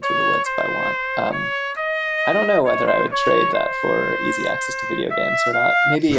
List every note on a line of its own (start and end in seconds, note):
0.02 0.45 C#5
0.45 1.31 C5
1.31 1.75 C#5
1.75 2.64 D#5
2.65 2.86 C#5
2.86 3.08 C5
3.11 3.53 C#5
3.53 5.07 C5
5.09 5.52 E5
5.52 5.96 F5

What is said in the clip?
through the woods if I want. Um, I don't know whether I would trade that for easy access to video games or not. Maybe